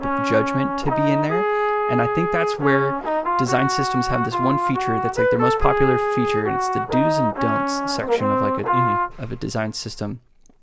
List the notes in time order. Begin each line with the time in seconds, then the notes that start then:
0.00 C#4
0.88 D#4
1.29 G#4
2.60 C#4
3.05 D#4
3.25 F4
3.47 F#4
4.31 F4
4.74 F#4
5.16 B4
5.38 A4
5.60 G#4
6.45 F#4
6.91 D#4
7.36 C#4
8.01 A#3 C4
8.18 C4
8.67 F4